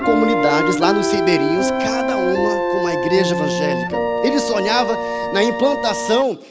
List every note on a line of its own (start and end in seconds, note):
0.00 0.79 D4
0.00 0.78 F4
0.00 0.79 A#4
0.00 0.79 F5
0.79 1.57 E4
0.79 2.36 E4
0.79 1.56 G4
0.79 2.34 G5
1.56 2.35 C4
1.56 3.88 C5
2.34 6.22 F4
2.34 3.12 F4
2.34 3.89 A5
3.12 3.90 F3
3.88 6.22 A#3
3.88 6.22 D5
3.88 6.22 A#5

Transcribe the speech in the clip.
comunidades lá nos Ribeirinhos, cada uma com uma igreja evangélica. Ele sonhava na implantação